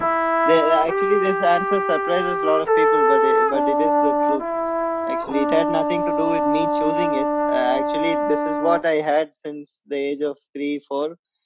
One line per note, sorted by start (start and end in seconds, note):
0.00 0.86 E4
0.88 2.65 G4
2.66 3.53 A4
3.53 4.39 D4
4.39 5.27 E4
5.31 8.82 D4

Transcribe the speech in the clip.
They, actually this answer surprises a lot of people but it, but it is the truth actually it had nothing to do with me choosing it. Uh, actually this is what i had since the age of 3 4